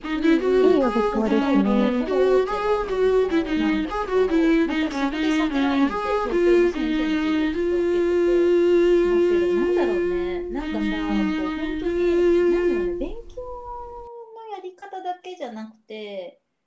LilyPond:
\new Staff \with { instrumentName = "viola" } { \time 4/4 \tempo 4 = 147 dis'8 e'8 fis'4 gis'4 cis'4 | b4 fis'4 gis'4 fis'4 | e'8 dis'4 gis'8 fis'8 e'4 dis'8 | cis'8 dis'4 cis'4 gis'4 f'8~ |
f'8 dis'2 f'4.~ | f'1~ | f'2 dis'2~ | dis'4 f'2. | }